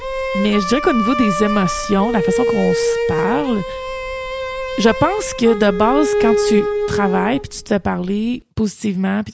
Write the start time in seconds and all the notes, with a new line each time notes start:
0.00 C5
0.52 D5
1.99 A#4
3.44 C5
5.43 G#4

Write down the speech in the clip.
mais je dirais qu'au niveau des émotions, la façon qu'on se parle, je pense que de base, quand tu travailles puis tu te fais parler positivement puis